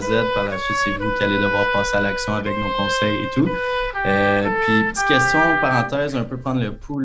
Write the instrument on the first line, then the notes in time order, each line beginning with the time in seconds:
oboe
0.00 B4
0.50 C#5
0.99 B4
2.44 C5
3.45 B4
3.93 G4
4.43 A4
4.96 G4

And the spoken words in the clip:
Z. Par la suite, c'est vous qui allez devoir passer à l'action avec nos conseils et tout. Euh, puis, petite question, parenthèse, un peu prendre le pouls